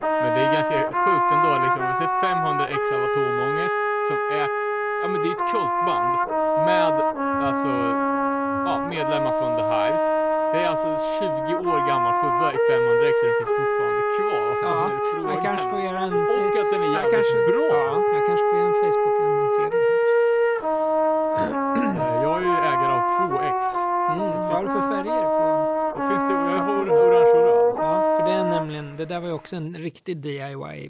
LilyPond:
\new Staff \with { instrumentName = "trombone" } { \time 4/4 \tempo 4 = 67 dis'4 f'4 fis'4 gis'4~ | gis'2 f'4 dis'4 | cis'2 dis'2~ | dis'4 f'4 ais'4 gis'4~ |
gis'4 fis'4 gis'4 ais'4 | gis'2 ais'4 dis'4 | cis'8 dis'8 f'4 fis'8 f'8 dis'8 cis'8 | dis'4 cis'4 ais4 dis'4 | }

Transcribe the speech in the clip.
men det är ganska sjukt ändå, liksom. Vi ser 500 ex av Atomångest, som är, ja men det är ett kultband med, alltså, ja, medlemmar från The Hives. Det är alltså 20 år gammal sjua i 500 ex och den finns fortfarande kvar. Vad ja, är frågan jag kanske får göra en... Och att den är jävligt kanske, bra. Ja, jag kanske får göra en Facebook-annonsering här. Eh, Jag är ju ägare av två ex. Mm, vad har du för färger på? Finns det? Jag har orange och röd. Ja, för det är nämligen, det där var ju också en riktig DIY.